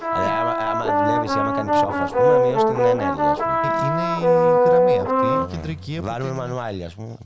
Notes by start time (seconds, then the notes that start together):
0.00 E4
0.86 D4
1.25 C#4
1.66 D4
1.90 C#4
2.13 B3
2.53 A3
2.76 B3
2.98 C#4
3.16 D4
3.39 E4
4.20 B3
5.06 C4